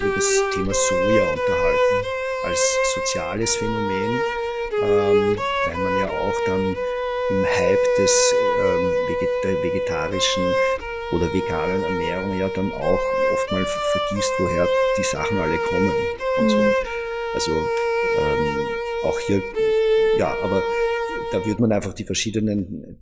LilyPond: \new Staff \with { instrumentName = "violin" } { \time 4/4 \tempo 4 = 89 g'4 c''4 b'4 c''4~ | c''4 ais'2 gis'4 | cis''8 b'8 ais'4 b'2~ | b'2. c''4 |
ais'2. c''4 | d''4 c''4. ais'4. | c''4 ais'2.~ | ais'4 a'4 ais'2 | }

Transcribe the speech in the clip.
über das Thema Soja unterhalten, als soziales Phänomen, ähm, weil man ja auch dann im Hype des ähm, vegetarischen oder veganen Ernährung ja dann auch oft mal vergisst, woher die Sachen alle kommen und mhm. so. Also ähm, auch hier, ja, aber da wird man einfach die verschiedenen